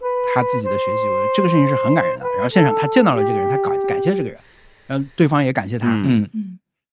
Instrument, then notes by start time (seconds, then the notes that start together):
saxophone
0.00 B4
0.62 C5
2.20 B4
2.50 A4
3.11 G4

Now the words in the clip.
他自己的学习，我觉得这个事情是很感人的。然后现场他见到了这个人，他感感谢这个人，然后对方也感谢他，嗯嗯，嗯，